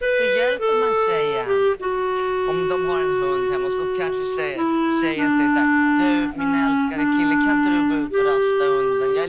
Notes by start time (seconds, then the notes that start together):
0.01 B4
0.59 A4
1.46 G4
1.79 F#4
4.55 E4
5.15 D4
6.34 C#4
6.93 D4
8.10 G4